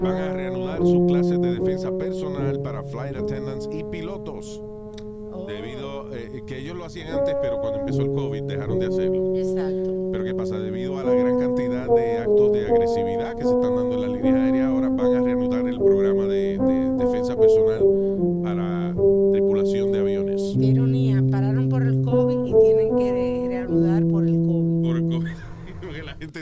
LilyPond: \new Staff \with { instrumentName = "tuba" } { \time 4/4 \tempo 4 = 76 fis4 f4 fis4 cis4 | gis1~ | gis4 cis'4 cis4 fis4~ | fis2 b4 ais8 gis8 |
ais4 b4 c'4 b4 | g4 c'8 b8 a8 g8 f4 | g2 c2 | b8 a8 b4 e2 | }